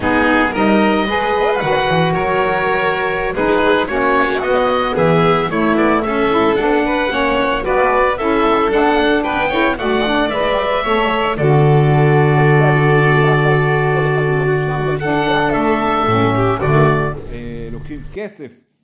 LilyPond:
<<
  \new Staff \with { instrumentName = "oboe" } { \time 4/4 \tempo 4 = 112 gis'4 dis''2 fis''4 | cis''2~ cis''16 b'4 cis''8.~ | cis''16 dis''4 e''4 cis''8 d''8 e''8.~ | e''16 fis''2 d''4 e''8.~ |
e''16 fis''4 g''4 fis''4 e''8.~ | e''4~ e''16 d''2~ d''8.~ | d''1 | fis''4 e''2 d''4 | }
  \new Staff \with { instrumentName = "violin" } { \time 4/4 dis'4 ais'4 b'2 | ais'2~ ais'16 gis'4 fis'8.~ | fis'4~ fis'16 gis'4 e'4 a'8.~ | a'8. b'8 cis''4 b'4 a'8.~ |
a'4~ a'16 b'8 cis''8 d''4.~ d''16~ | d''16 cis''4 a'2~ a'8.~ | a'2. fis'4 | a'2~ a'8 g'8 fis'4 | }
  \new Staff \with { instrumentName = "saxophone" } { \time 4/4 b4 dis'4 gis'4 fis'4~ | fis'2~ fis'16 dis'4 cis'8.~ | cis'16 b2 a4. e'16~ | e'16 d'4 cis'4 fis'4 e'8.~ |
e'16 d'4. e'8 fis'8 d'8 b'8.~ | b'16 a'4 fis'2~ fis'8.~ | fis'1 | d'2 cis'4 a4 | }
  \new Staff \with { instrumentName = "double bass" } { \time 4/4 gis4 g4 gis4 dis8 e8 | fis2~ fis16 gis4 ais8.~ | ais16 b4 e4 a8 b8 cis'8.~ | cis'16 d'4 ais4 b4 cis'8.~ |
cis'16 d'4 b4 a4 gis8.~ | gis16 a4 d2~ d8.~ | d1~ | d4 a4 a,4 d4 | }
>>